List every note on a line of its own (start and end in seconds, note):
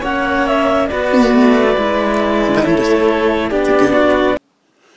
0.00 0.88 A#3
0.00 0.89 C#4
0.00 0.87 C#5
0.00 0.46 F#5
0.46 0.87 E5
0.87 1.33 B3
0.87 1.77 F#4
0.87 2.64 B4
0.87 2.61 D5
1.33 1.76 A3
1.77 2.64 G#3
1.77 3.51 E4
2.62 3.51 A3
2.62 3.50 A4
2.62 3.49 C#5
3.50 4.37 B3
3.50 4.37 D4
3.50 3.92 G4
3.50 4.37 D5
3.92 4.36 F#4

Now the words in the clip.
Han vände sig till Gud.